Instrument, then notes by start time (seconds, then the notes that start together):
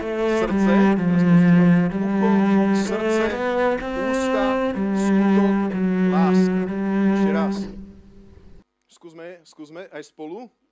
cello
0.00 A3
0.50 G3
0.97 F3
1.90 G3
2.86 A3
3.30 B3
3.81 C4
4.74 G3
5.73 F#3
6.67 G3